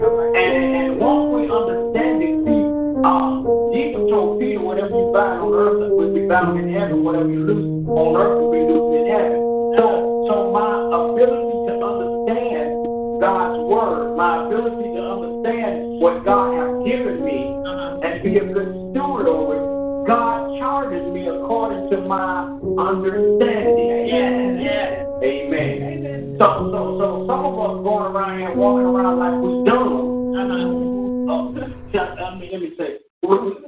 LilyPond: \new Staff \with { instrumentName = "tuba" } { \time 4/4 \tempo 4 = 61 ais8 c'8 d'8 ais8 dis'8 d'8 c'8 ais8 | gis4 ais8 gis8 g8 f8 dis4 | ais1~ | ais1~ |
ais8 b4 cis'4 fis4 cis'8~ | cis'2. fis8 gis8 | ais8 b8 cis'4 cis4 fis4~ | fis4 b2. | }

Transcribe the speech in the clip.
All right. And, and once we understand it, see, um, Jesus told Peter, whatever you bind on earth will be bound in heaven, whatever you loose on earth will be loosed in heaven. So, so my ability to understand God's word, my ability to understand what God has given me Uh-huh. and be a good steward over it, God charges me according to my understanding. Yes. Yes. Amen. Amen. So, so, so some of us going around here walking around like we done them. Uh-huh. Oh, I mean, let me say, we, we,